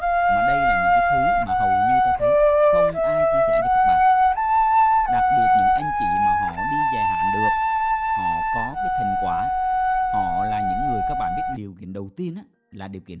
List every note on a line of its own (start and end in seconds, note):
0.00 1.45 F5
1.46 2.18 F#5
2.19 2.91 D5
2.93 3.61 E5
3.61 4.33 F#5
4.35 5.06 A5
5.06 5.78 F#5
5.78 6.51 G#5
6.55 8.70 A5
8.70 11.56 F#5